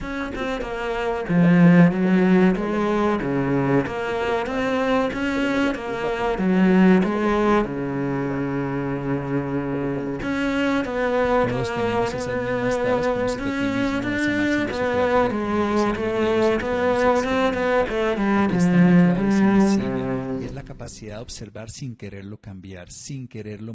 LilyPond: \new Staff \with { instrumentName = "cello" } { \time 4/4 \tempo 4 = 94 cis'8 c'8 ais4 f4 fis4 | gis4 cis4 ais4 c'4 | cis'4 ais4 fis4 gis4 | cis1 |
cis'4 b4 ais4 b4~ | b4 cis'4 d'4 b4 | gis4 a4 b4 c'8 b8 | a8 g8 f4 g4 c4 | }